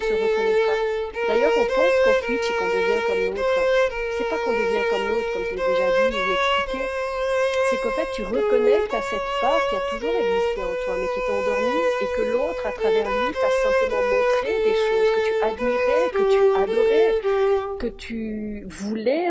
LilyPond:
\new Staff \with { instrumentName = "violin" } { \time 4/4 \tempo 4 = 108 a'2 ais'4 c''4 | ais'2 c''4 ais'4~ | ais'2 c''4 cis''4 | c''2. gis'4 |
cis''2 ais'4 b'4~ | b'2. a'8 b'8 | c''4 b'4 a'2 | b'4 g'4 a'4 g'4 | }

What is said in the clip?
se reconnaît pas. D'ailleurs, on pense qu'on switch et qu'on devient comme l'autre. C'est pas qu'on devient comme l'autre, comme je l'ai déjà dit ou expliqué, c'est qu'en fait, tu reconnectes à cette part qui a toujours existé en toi, mais qui était endormie, et que l'autre, à travers lui, t'a simplement montré des choses que tu admirais, que tu adorais, que tu voulais